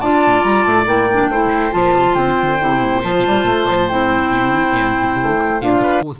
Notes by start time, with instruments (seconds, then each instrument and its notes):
0.00 bassoon D4, clarinet F4, oboe D5, flute A5
0.43 bassoon G3, flute A#5
0.63 bassoon A3, flute A5
0.85 bassoon A#3, clarinet E4, flute G5
1.12 clarinet D4
1.28 bassoon A3, clarinet E4, oboe C5
1.70 bassoon F3, clarinet F4, flute A5
2.14 bassoon C4, flute G5
2.60 bassoon C3, clarinet E4
3.02 bassoon F3, clarinet F4, flute A5
3.26 bassoon G3
3.45 bassoon A3
3.68 bassoon F3
3.88 bassoon C4, clarinet E4, flute G5
5.22 bassoon A3
5.60 bassoon D4, clarinet F4, flute F5
5.82 oboe B4